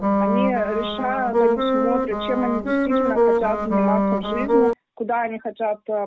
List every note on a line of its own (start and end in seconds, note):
0.00 0.53 G3
0.53 1.32 G#3
1.32 1.55 A#3
1.55 2.08 C4
2.10 2.62 G#3
2.64 2.89 C#4
2.89 3.14 C4
3.14 3.40 A#3
3.41 3.67 G#3
3.69 4.22 G3
4.22 4.47 G#3
4.47 4.73 A#3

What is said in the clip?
они решают, они смотрят, чем они действительно хотят заниматься в жизни, куда они хотят э,